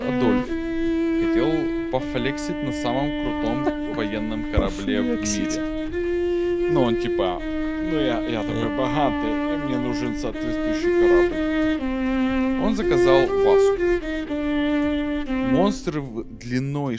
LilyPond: \new Staff \with { instrumentName = "viola" } { \time 4/4 \tempo 4 = 122 b4 e'2. | d'1~ | d'2 dis'2 | f'2. dis'4~ |
dis'4 d'2.~ | d'4 dis'4 f'4 dis'4 | c'2 f'4 g'4 | f'8 dis'8 d'2 c'4 | }